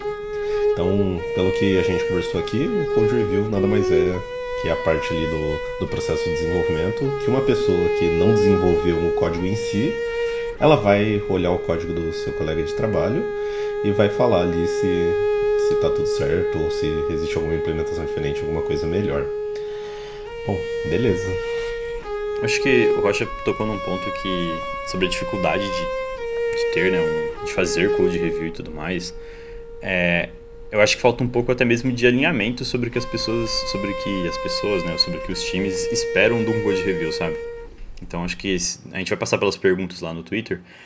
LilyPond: \new Staff \with { instrumentName = "viola" } { \time 4/4 \tempo 4 = 51 gis'4 ais'4 gis'4 fis'8 b'8~ | b'4 ais'4 gis'2 | ais'4 gis'2.~ | gis'1~ |
gis'4~ gis'16 ais'4. gis'4 cis''16~ | cis''4~ cis''16 c''4 ais'4 gis'8.~ | gis'16 ais'2.~ ais'8. | c''2 ais'2 | }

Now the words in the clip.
Então, pelo que a gente conversou aqui, o Code Review nada mais é que a parte ali do, do processo de desenvolvimento, que uma pessoa que não desenvolveu o código em si, ela vai olhar o código do seu colega de trabalho e vai falar ali se se está tudo certo ou se existe alguma implementação diferente, alguma coisa melhor. Bom, beleza. Acho que o Rocha tocou num ponto que sobre a dificuldade de, de ter, né, um, de fazer code review e tudo mais. É, eu acho que falta um pouco até mesmo de alinhamento sobre o que as pessoas, sobre que as pessoas, né, sobre o que os times esperam de um code review, sabe? Então acho que esse, a gente vai passar pelas perguntas lá no Twitter,